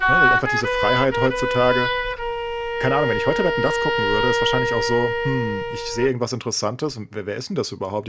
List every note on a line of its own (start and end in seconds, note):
0.00 0.40 F#4
0.44 0.63 G#4
0.63 1.07 B4
1.11 1.29 A#4
1.29 2.16 B4
2.18 6.09 A#4